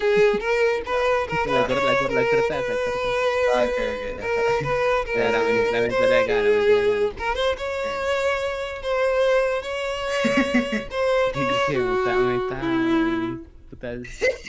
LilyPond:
\new Staff \with { instrumentName = "violin" } { \time 4/4 \tempo 4 = 143 gis'4 ais'4 b'4 ais'8 b'8 | cis''4 ais'4 b'2~ | b'2 ais'4 b'4 | ais'2 c''4 gis'4~ |
gis'4 ais'8 c''8 cis''2~ | cis''4 c''2 cis''4~ | cis''2 c''4 cis''4 | fis'2 e'2 | }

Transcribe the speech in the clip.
La, Ah. cor- la, cor- la cortas, la cortas. Ah, ok, ok. ajá. La, la, la meteré acá, la meteré acá, no pasa nada. ¿Qué, qué, qué? Me está, me está, me- puta, es-